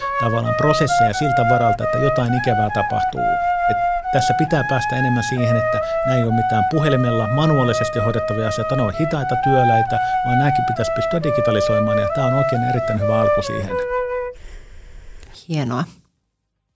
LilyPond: \new Staff \with { instrumentName = "flute" } { \time 4/4 \tempo 4 = 134 cis''4 dis''4 f''8 fis''16 f''4~ f''16 | dis''4 fis''16 gis''16 fis''8 gis''8 fis''8 f''4~ | f''4 fis''4 gis''2 | dis''4 e''4 fis''4 dis''4~ |
dis''1 | e''8 fis''8 g''4 fis''2 | e''4 d''2 e''4 | fis''8 e''8 d''4 cis''8 b'4. | }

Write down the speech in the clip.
tavallaan prosesseja siltä varalta, että jotain ikävää tapahtuu. Et tässä pitää päästä enemmän siihen, että nämä ei ole mitään puhelimella manuaalisesti hoidettavia asioita, ne on hitaita työläitä, vaan nämäkin pitäisi pystyä digitalisoimaan ja tämä on oikein erittäin hyvä alku siihen. Hienoa.